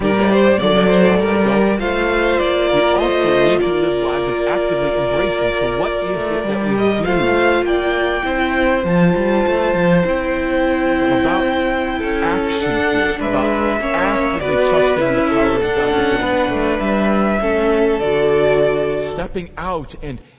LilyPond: <<
  \new Staff \with { instrumentName = "violin" } { \time 4/4 \tempo 4 = 100 d''2. f''4 | d''4 dis''4 d''2~ | d''2.~ d''16 dis''8 f''16~ | f''8. g''2 a''4~ a''16~ |
a''8. g''2.~ g''16~ | g''4 fis''4 e''2 | d''4 e''4 fis''2 | e''2 d''2 | }
  \new Staff \with { instrumentName = "violin" } { \time 4/4 ais'8 c''8 d''8 c''8 ais'4 c''4~ | c''8 ais'8 c''4 ais'2~ | ais'2.~ ais'8. c''16~ | c''8. d''4 c''2~ c''16~ |
c''1 | a'2 b'4 cis''4 | b'4. a'4. b'4~ | b'4 a'2. | }
  \new Staff \with { instrumentName = "viola" } { \time 4/4 g'4 a'4. g'8 f'4~ | f'1~ | f'2~ f'8. g'4 f'16~ | f'4.~ f'16 e'4 f'4~ f'16~ |
f'8. e'2.~ e'16~ | e'4 d'2 cis'4 | fis'4 e'4 d'2~ | d'4 cis'4 fis'2 | }
  \new Staff \with { instrumentName = "cello" } { \time 4/4 g4 fis4 g4 a4 | ais4 a4 ais2~ | ais2~ ais16 a8 g4 a16~ | a8. ais4 c'4 f8 g8 a16~ |
a16 f8 c'2.~ c'16 | cis'4 d'4 gis4 ais4 | b4 cis'4 d'8 cis'8 b8 a8 | g4 a4 d2 | }
>>